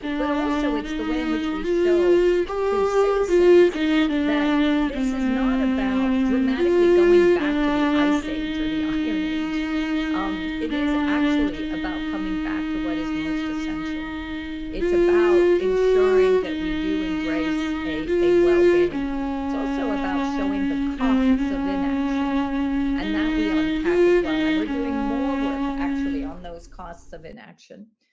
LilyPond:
\new Staff \with { instrumentName = "viola" } { \time 4/4 \tempo 4 = 73 d'4 dis'4 f'4 g'4 | f'8 dis'8 d'4 c'2 | f'4 d'4 dis'2~ | dis'4 d'4 dis'2~ |
dis'2 f'4 fis'4 | dis'2 f'4 cis'4~ | cis'4. c'8 cis'2 | dis'4 f'8 dis'8 cis'2 | }